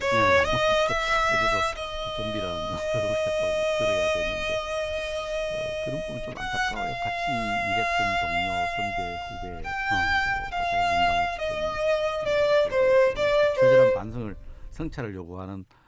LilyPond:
\new Staff \with { instrumentName = "violin" } { \time 4/4 \tempo 4 = 137 cis''4 dis''4 e''2 | dis''1~ | dis''1~ | dis''2~ dis''8 fis''4 f''8~ |
f''1~ | f''2 g''2 | f''2 dis''2 | d''4 c''4 d''4 c''4 | }